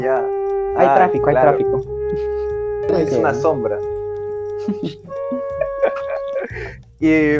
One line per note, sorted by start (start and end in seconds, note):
0.00 0.90 G4
0.92 1.38 G#4
1.39 1.85 G4
1.85 5.07 G#4
5.07 6.45 C#5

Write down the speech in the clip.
ya. Hay Ah, tráfico, hay tráfico. Es una sombra. y